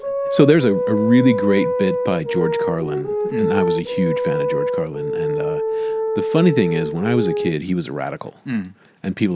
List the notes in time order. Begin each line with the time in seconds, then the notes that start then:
0.00 C#5
0.57 B4
2.25 A#4
2.78 F#4
3.04 G#4
3.30 A4
3.85 B4
4.92 A4
7.00 G#4